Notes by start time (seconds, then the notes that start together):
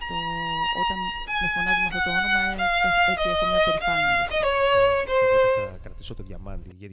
0.00 A#5
1.27 G#5
1.91 F#5
2.58 F5
3.17 D#5
3.80 F5
4.30 D#5
4.42 C#5
5.07 C5